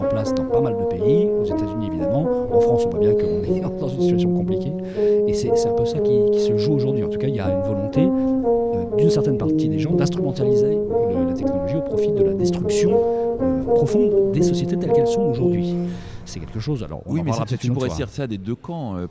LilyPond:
\new Staff \with { instrumentName = "tuba" } { \time 4/4 \tempo 4 = 121 cis'8 c'8 ais4 gis4 dis'4 | cis'8 b8 ais4 gis4 fis4 | f4 fis4 gis4 ais4 | gis2. cis'4 |
c'4 ais4 gis4 dis4 | f8 fis8 gis4 ais8 c'8 cis'4 | gis8 g8 f8 gis8 ais4 c'8 ais8 | gis8 g8 f4 ais4 f4 | }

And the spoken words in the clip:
en place dans pas mal de pays, aux États-Unis évidemment. En France, on voit bien qu'on est dans une situation compliquée. Et c'est un peu ça qui, qui se joue aujourd'hui. En tout cas, il y a une volonté euh, d'une certaine partie des gens d'instrumentaliser la technologie au profit de la destruction euh, profonde des sociétés telles qu'elles sont aujourd'hui. C'est quelque chose. Alors, on Oui, en mais parlera peut-être tu pourrais dire ça des deux camps, euh,